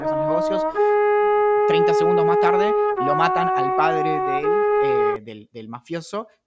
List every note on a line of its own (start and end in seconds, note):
0.00 0.74 D#4
0.74 2.96 G#4
2.96 4.42 F#4
4.42 5.16 G#4